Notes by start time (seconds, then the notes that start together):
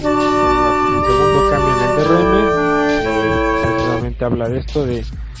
0.00 D4 F#4 D5 A5
1.00 G3 G4 A#5
1.51 F#4 A5
2.01 A3 E4 G5
2.52 D4
3.02 E4 C#5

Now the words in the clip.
del segundo cambio en el DRM, eh, precisamente habla de esto de